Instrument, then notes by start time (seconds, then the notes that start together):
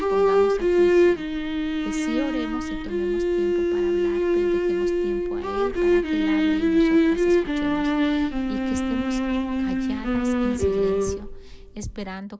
viola
0.00 G4
0.60 F4
1.16 D#4
2.89 F4
5.42 G4
5.75 F4
6.04 D#4
6.60 E4
7.16 F4
7.46 D4
8.31 C4
10.04 B3
10.59 G3